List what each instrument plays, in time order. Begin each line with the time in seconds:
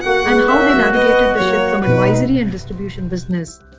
0.00 tuba A#3, horn F#4, oboe F#4, violin F#5
0.24 tuba G#3, horn B3
0.47 tuba A#3, horn C#4, violin E5
0.71 tuba F#3, horn A#3
0.93 horn B3, tuba B3, violin D#5
1.36 tuba F#3, horn A#3, violin C#5
1.82 tuba B2, horn D#4, violin B4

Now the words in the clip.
and how they navigated the shift from advisory and distribution business